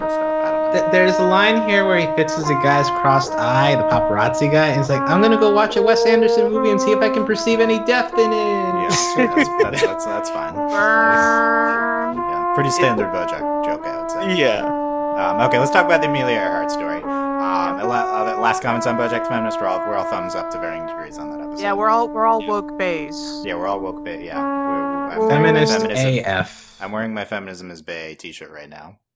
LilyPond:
\new Staff \with { instrumentName = "trombone" } { \time 4/4 \tempo 4 = 74 dis'2. f'4 | dis'2 cis'4 ais4 | c'4 e'4 f'2 | e'4 d'4. e'8 f'4 |
e'8 d'8 e'4 d'2~ | d'4 cis'4 fis'4 e'4~ | e'2 d'2~ | d'2 cis'4 a4 | }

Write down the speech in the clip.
this stuff. I don't know. Th- There's a line here where he fixes a guy's crossed eye, the paparazzi guy, and he's like, "I'm gonna go watch a Wes Anderson movie and see if I can perceive any depth in it." yeah, that's, that's that's that's fine. Burn. Yeah, pretty standard BoJack joke, I would say. Yeah. Um, okay, let's talk about the Amelia Earhart story. Um, la- uh, last comments on BoJack Feminist. We're all we're all thumbs up to varying degrees on that episode. Yeah, we're all we're all woke baes. yeah we're all woke. Ba- yeah, we're, we're, I'm wearing my Feminist feminism. AF. I'm wearing my feminism is bae T-shirt right now.